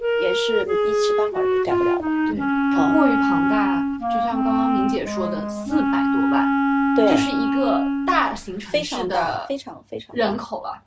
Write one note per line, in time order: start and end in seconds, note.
0.00 0.65 A#4
0.65 1.32 G#4
1.32 1.65 F#4
1.66 1.99 F4
1.99 2.32 D#4
2.37 3.99 C#4
3.99 4.31 A#3
4.31 4.98 C4
5.01 5.66 G#3
5.66 8.32 C#4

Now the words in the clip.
也是一时半会儿也改不了的。对，他过于庞大，就像刚刚明姐说的，四百多万，对，这是一个大型城市常，的非常非常人口啊。